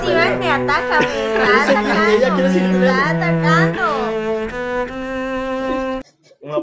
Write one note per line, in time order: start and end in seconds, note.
0.00 0.74 B2
0.74 1.11 B3
1.11 1.49 A3
1.50 2.23 G#3
2.23 2.98 F#3
3.03 3.74 E3
3.74 4.49 A3
4.50 4.88 B3
4.89 6.01 C4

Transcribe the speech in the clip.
pelea. ven, me ataca, me está atacando, ella quiere me seguir peleando. está atacando. Una